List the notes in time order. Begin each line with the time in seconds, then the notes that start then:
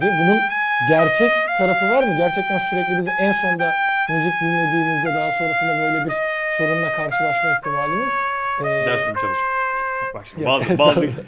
0.00 G5
0.50 G#5
0.98 D#5
1.47 F5
2.00 G5
3.05 G#5
3.58 G5
4.07 G#5
5.05 F5
6.08 D#5
7.10 F5
7.62 C#5
8.63 D#5
9.15 C5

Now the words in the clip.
diye. Bunun gerçek tarafı var mı? Gerçekten sürekli bizi en sonda müzik dinlediğimizde daha sonrasında böyle bir sorunla karşılaşma ihtimalimiz. E, Dersimi çalıştım. Bak şimdi bazı, bazı,